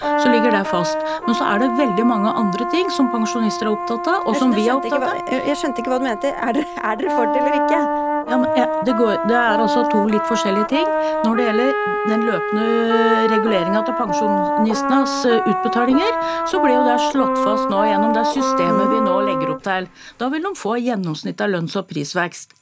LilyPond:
\new Staff \with { instrumentName = "trombone" } { \time 4/4 \tempo 4 = 98 d'4 dis'4 f'2~ | f'1~ | f'2.~ f'8 d'8~ | d'4. dis'4 e'4 d'8~ |
d'8 e'4 dis'4 gis'4.~ | gis'4 a'4 e'4 d'4 | cis'4 fis'4 e'4 d'4 | c'4 d'4 c'2 | }